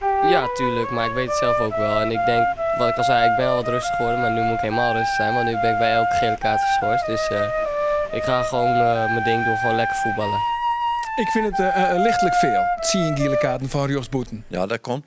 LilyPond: \new Staff \with { instrumentName = "flute" } { \time 4/4 \tempo 4 = 141 g'4 b'4 cis''4 d''4 | e''4 f''4 e''4 f''4 | d''8 dis''8 f''2 g''4~ | g''4 f''2 g''4 |
f''8 dis''4. d''4 dis''4 | f''4 g''2. | ais''2 a''4 g''4 | f''2 e''4 d''4 | }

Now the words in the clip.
ja, tuurlijk, maar ik weet het zelf ook wel. En ik denk, wat ik al zei, ik ben al wat rustig geworden, maar nu moet ik helemaal rustig zijn, want nu ben ik bij elke gele kaart geschorst. Dus eh, ik ga gewoon mijn ding doen, gewoon lekker voetballen. Ik vind het eh, eh, lichtelijk veel. 10 gele kaarten van Jochsboeten. Ja, dat komt.